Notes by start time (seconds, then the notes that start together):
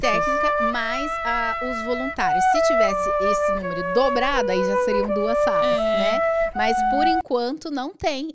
0.02 D5
0.72 E5
2.18 F#5
2.54 E5
2.87 D5
3.61 C#5
4.33 B4
5.07 D5
5.77 E5
6.53 F#5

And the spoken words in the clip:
técnica, mais uh, os voluntários. Se tivesse esse número dobrado, aí já seriam duas salas, é. né? Mas, é. por enquanto, enquanto não tem.